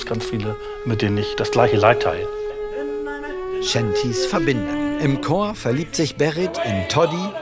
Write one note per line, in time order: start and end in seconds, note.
0.00 0.42 F#4
0.42 3.27 G#4
3.27 3.69 F#4
3.70 4.09 G#4
4.09 4.30 F#4
4.33 4.51 E4
4.51 5.36 D4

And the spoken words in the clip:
es ganz viele, mit denen ich das gleiche Leid teile. Shanties verbinden. Im Chor verliebt sich Berit in Toddy